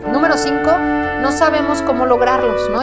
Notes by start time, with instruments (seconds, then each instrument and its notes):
0.00 bassoon D3, clarinet D4, oboe A4, flute F#5
0.70 bassoon D4
1.41 bassoon C#4, clarinet E4, flute E5
2.07 bassoon B3, clarinet F#4, oboe B4, flute D5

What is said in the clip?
Número 5, no sabemos cómo lograrlos, ¿no?